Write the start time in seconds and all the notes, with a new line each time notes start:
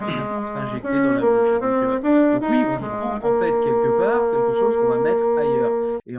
0.00 G#3
0.83 C#4
1.21 A#3
1.60 C4
2.02 D4
2.41 D#4
2.80 G#3
3.22 A#3